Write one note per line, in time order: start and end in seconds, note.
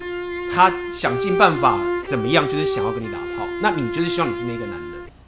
0.00 0.99 F4
1.04 1.53 G4
1.53 2.03 F4
2.06 3.03 G4
3.03 5.06 F4